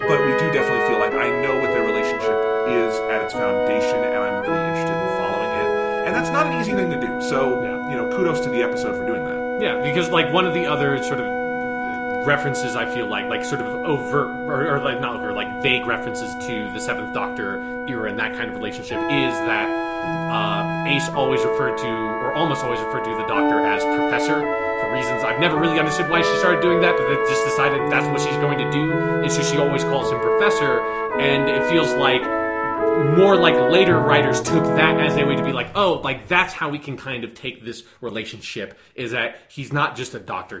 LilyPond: <<
  \new Staff \with { instrumentName = "trumpet" } { \time 4/4 \tempo 4 = 54 dis''4 e''4 fis''2 | gis''2 fis''2~ | fis''1~ | fis''1~ |
fis''4 gis''2 cis''4~ | cis''4 fis''4 e''4 d''4 | cis''4 b'2 cis''4 | b'4 a'8 gis'8 fis'4 e'4 | }
  \new Staff \with { instrumentName = "horn" } { \time 4/4 b'8 ais'8 gis'4 cis''4 b'4~ | b'1~ | b'1~ | b'1~ |
b'2. a'4~ | a'2.~ a'8 b'8~ | b'8 a'4. gis'4 a'4 | gis'8 fis'8 e'4 dis'4 b4 | }
  \new Staff \with { instrumentName = "trombone" } { \time 4/4 gis'8 fis'8 e'2 dis'4 | e'2 dis'2~ | dis'1~ | dis'1~ |
dis'4 e'2.~ | e'4 d'4 e'4 fis'8 e'8~ | e'4 fis'4 e'2 | dis'4 e'4 b8 a8 gis4 | }
  \new Staff \with { instrumentName = "tuba" } { \time 4/4 gis4 cis'8 b8 a4 b4 | e8 fis8 gis8 e8 b2~ | b1~ | b1~ |
b4 e'4 e4 a4~ | a4 d'4 cis'4 fis8 gis8 | a4 d4 e4 a4 | b4 cis'8 a8 b8 b,8 e4 | }
>>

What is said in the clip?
But we do definitely feel like I know what their relationship is at its foundation, and I'm really interested in following it. And that's not an easy thing to do. So, Yeah. you know, kudos to the episode for doing that. Yeah, because like one of the other sort of references I feel like like sort of overt or, or like not over like vague references to the Seventh Doctor era and that kind of relationship is that uh, Ace always referred to or almost always referred to the Doctor as Professor for reasons I've never really understood why she started doing that, but they just decided that's what she's going to do, and so she always calls him Professor, and it feels like more like later writers took that as a way to be like, oh, like that's how we can kind of take this relationship is that he's not just a doctor,